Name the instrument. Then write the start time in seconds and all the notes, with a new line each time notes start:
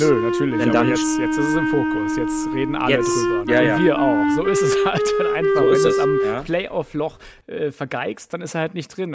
clarinet
0.00 F4
0.48 D#4
2.95 F4
3.43 D#4
3.93 D4
4.41 G4
4.92 G#4
5.38 G4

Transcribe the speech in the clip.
Nö, natürlich. Denn aber dann jetzt, jetzt ist es im Fokus. Jetzt reden alle Jetzt, drüber. Ne? ja, Und ja. wir auch. So ist es halt dann einfach. So Wenn du es am ja. Playoff-Loch äh, vergeigst, dann ist er halt nicht drin.